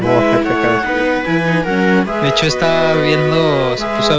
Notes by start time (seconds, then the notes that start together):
0.00 G#3 E4 B4 E5
0.43 A3 C#5 F#5
0.83 B3 D#4 B4
1.24 E3 E4 G#5
1.44 D#4
1.63 F#3 C#4 A#4 F#5
2.06 G#3 G#4 B4 E5
2.27 A#3
2.45 B3 F#4 D#5
3.37 A#3
3.77 G#3 G#4 E5